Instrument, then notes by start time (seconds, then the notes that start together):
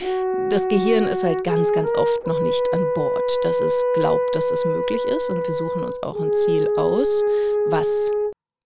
horn
0.00 F#4
1.46 G#4
1.83 A#4
2.24 B4
6.12 G#4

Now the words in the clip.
Das Gehirn ist halt ganz, ganz oft noch nicht an Bord, dass es glaubt, dass es möglich ist. Und wir suchen uns auch ein Ziel aus, was